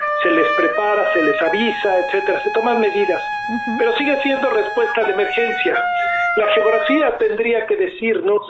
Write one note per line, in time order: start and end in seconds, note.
0.00 0.71 D5
0.71 1.43 D#5
1.44 5.00 G#5
5.00 5.71 F#5
5.73 6.42 F5
6.42 7.13 D#5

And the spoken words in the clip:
se les prepara, se les avisa, etcétera, se toman medidas. Pero sigue siendo respuesta de emergencia. La geografía tendría que decirnos